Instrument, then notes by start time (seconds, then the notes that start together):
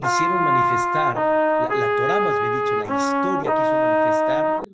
trombone
0.03 F4
1.15 D#4
1.69 G#4
2.87 C#4
3.47 D#4